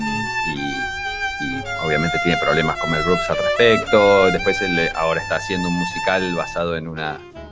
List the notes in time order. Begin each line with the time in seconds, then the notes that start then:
0.00 A5
0.56 G5
1.65 F5
2.75 E5
3.32 D5
3.56 E5
3.86 F5
4.38 G5
4.94 A5